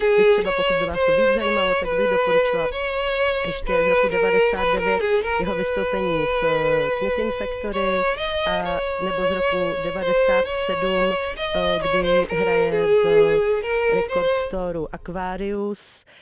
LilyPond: \new Staff \with { instrumentName = "violin" } { \time 4/4 \tempo 4 = 132 gis'4 cis''4 c''4 cis''4 | b'2 cis''2 | b'4 ais'4 b'8 ais'8 gis'8 ais'8 | b'1~ |
b'4 cis''4 dis''4 cis''4~ | cis''2 c''4 cis''4~ | cis''4 dis''4 cis''8 c''8 ais'4 | gis'2 ais'4 c''4 | }